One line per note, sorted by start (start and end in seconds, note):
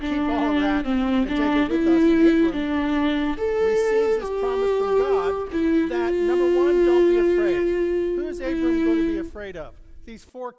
0.00 0.84 D4
0.84 1.26 C4
1.28 1.69 D4
1.69 2.52 E4
2.52 3.36 D4
3.37 4.21 A4
4.21 5.47 G4
5.52 5.91 E4
5.91 8.44 F4
8.44 9.29 E4